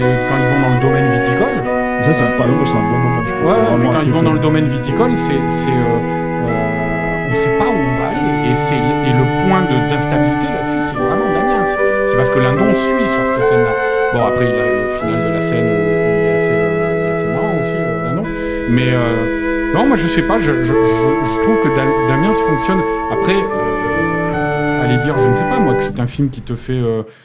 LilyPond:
<<
  \new Staff \with { instrumentName = "trumpet" } { \time 4/4 \tempo 4 = 74 b'4 cis''4 dis''4 cis''4~ | cis''4 b'2. | e''2 fis''2~ | fis''4. d''2 e''8~ |
e''8 fis''4 dis''4 e''4.~ | e''2~ e''8 b'4.~ | b'4. cis''2~ cis''8~ | cis''4 d''4 fis''4 b'4 | }
  \new Staff \with { instrumentName = "flute" } { \time 4/4 fis'2. gis'4 | fis'8 e'8 dis'4 gis'2~ | gis'4 a'2.~ | a'4. g'4 b'4 c''8~ |
c''4. b'2~ b'8~ | b'1~ | b'4. a'2~ a'8~ | a'2. g'4 | }
  \new Staff \with { instrumentName = "viola" } { \time 4/4 dis'4 cis'4 b2 | ais4 b2.~ | b4 cis'4 d'2~ | d'2~ d'8 g'4.~ |
g'8 a'4 fis'4 gis'4.~ | gis'2~ gis'8 e'4.~ | e'1~ | e'4 d'2. | }
  \new Staff \with { instrumentName = "tuba" } { \time 4/4 b4 ais4 b4 e4 | fis4 b,4 e2~ | e4 a4 d2~ | d8 d'4 b4 g4 c'8~ |
c'8 a4 b4 e4.~ | e2~ e8 gis4.~ | gis4. a2~ a8~ | a8 g8 fis8 e8 d4 g4 | }
>>